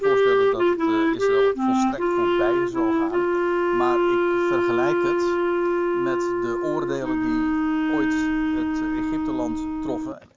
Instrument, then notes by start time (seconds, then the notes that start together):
clarinet
0.00 G4
0.56 F4
0.77 E4
1.18 G4
1.54 C4
1.98 F4
2.71 E4
3.10 F4
7.01 D#4